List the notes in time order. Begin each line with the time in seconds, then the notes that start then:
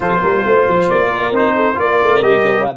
0.00 F3 F4 A4 C5
0.21 G3 A#4
0.44 A3 C5
0.68 F3
0.89 A#3 D5
1.08 A#4
1.31 C4 D#4 C5
1.55 A4
1.74 A#3 F4 A#4 D5
2.02 A3
2.21 G3 G4 D#5